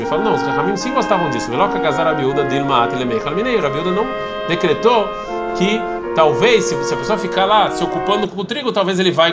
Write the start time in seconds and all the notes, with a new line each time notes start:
0.00 A#3 C#4 A#4 G5
0.74 G#3 D#4 C5 G#5
1.50 A#3 C#4 A#4 F#5
1.88 C4 D#4
2.25 C#4 F4 G#4 F5
2.63 F#4 A#4
3.01 G#3 G#4 C5 D#5
5.25 A3 F4 F5
6.01 A#3 A#4 C#5
7.51 D#4 F#4 F#5
7.89 C5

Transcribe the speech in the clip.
Ele fala, não, os Chachamim sim gostavam disso. Veloca Gazar Rabiuda Dilma Atilemei Kalminei. O Rabiuda não decretou que talvez, se, a pessoa ficar lá se ocupando com o trigo, talvez ele vai